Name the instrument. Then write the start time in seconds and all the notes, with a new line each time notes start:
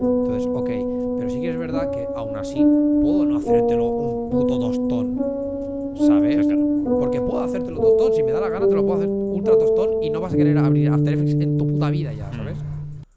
tuba
0.00 B3
1.72 C#4
2.55 D4
3.46 A#3
4.31 B3
5.16 C#4
5.98 D4
6.85 B3
7.77 A3
8.58 G3
9.43 A3
10.30 D3